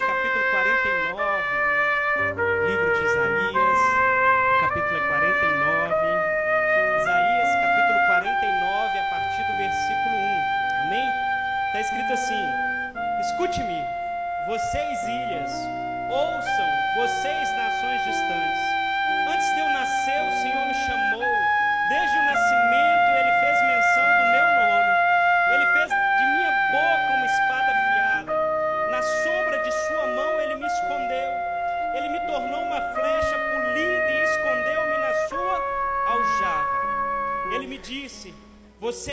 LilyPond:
\new Staff \with { instrumentName = "trumpet" } { \time 4/4 \tempo 4 = 51 c''4 d''4 ais'4 c''4 | d''4 dis''4 f''4 g''4~ | g''2. f''4~ | f''2 g''2~ |
g''2 gis''4 f''4~ | f''2 g''2 | dis''2 f''2 | dis''2 cis''2 | }